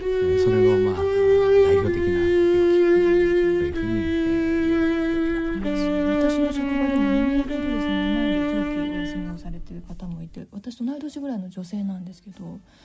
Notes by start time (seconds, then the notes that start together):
0.00 F#4
0.96 G4
1.85 F4
3.73 E4
5.63 D4
6.53 C#4
7.48 D4